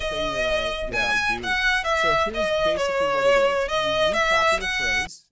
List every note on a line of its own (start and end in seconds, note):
0.00 0.91 D#5
0.92 1.38 G#5
1.43 1.83 F#5
1.83 2.30 E5
2.33 2.76 D#5
2.76 3.68 C#5
3.68 4.13 D#5
4.13 4.59 E5
4.60 5.07 F#5